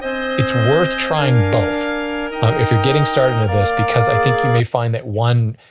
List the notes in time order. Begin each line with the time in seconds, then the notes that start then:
0.00 C4 C5 D#5 G#5
1.14 D4 A#4 F5
2.30 D#4 D#5 G5
3.46 A#3 D5 F5
4.06 G#4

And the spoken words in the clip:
it's worth trying both um, if you're getting started into this because I think you may find that one